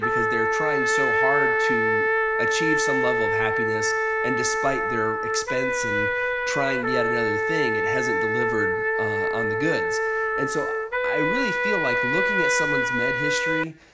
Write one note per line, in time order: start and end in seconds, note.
0.01 5.46 A4
5.46 6.83 B4
6.83 10.91 A4
10.91 13.64 B4